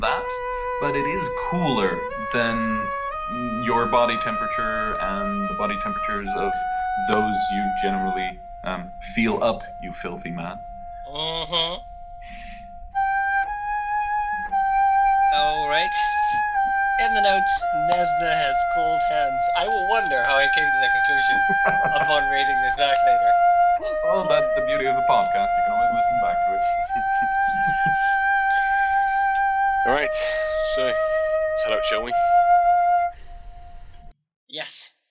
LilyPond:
\new Staff \with { instrumentName = "flute" } { \time 4/4 \tempo 4 = 58 b'2 cis''4 dis''4~ | dis''2 fis''2 | f''1~ | f''8 g''8 gis''4 g''4 gis''4 |
g''4 f''2 g''4~ | g''2 f''4 dis''4 | f''2 g''2~ | g''4 dis''2 f''4 | }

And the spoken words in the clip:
that, but it is cooler than your body temperature and the body temperatures of those you generally um, feel up. You filthy man. Uh-huh. All right. In the notes, Nesna has cold hands. I will wonder how I came to that conclusion upon reading this back later. Oh, that's the beauty of the podcast. You can always listen back to it. All right, so let's head out, shall we? Yes.